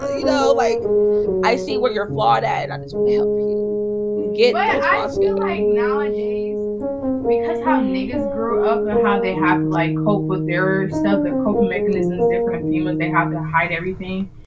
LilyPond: \new Staff \with { instrumentName = "tuba" } { \time 4/4 \tempo 4 = 143 cis'8 c'8 ais4 gis4 fis4 | gis4 cis2 gis4~ | gis2.~ gis16 cis'8.~ | cis'16 g4 gis2~ gis8.~ |
gis16 cis'8 c'8 ais4 c'4 cis'8.~ | cis'16 gis4 ais4 dis4.~ dis16~ | dis2 dis'8 d'8 c'8 ais8 | gis8 f8 ais4 dis2 | }